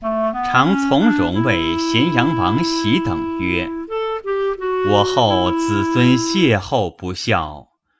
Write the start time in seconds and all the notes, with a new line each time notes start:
0.02 A3
0.33 B3
0.63 C#4
0.98 D4
1.32 E4
3.88 A4
4.24 G4
4.57 F#4
5.26 E4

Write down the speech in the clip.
常从容为咸阳王喜等曰：“我后子孙邂逅不孝，